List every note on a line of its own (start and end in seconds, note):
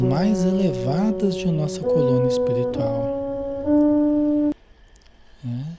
0.00 1.82 F#3
1.82 2.73 B3
2.74 3.64 C#4
3.64 4.52 D4